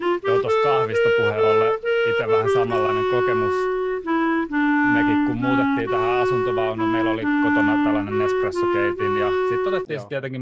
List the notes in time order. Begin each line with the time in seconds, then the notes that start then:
0.00 F4
0.22 G4
0.44 A4
0.91 A#4
1.34 A4
1.82 A#4
2.25 A4
2.44 G4
2.67 F#4
4.02 E4
4.48 D4
5.37 C#4
5.83 F#4
6.74 E4
7.19 D4
8.07 F#4
8.51 F4
8.95 F#4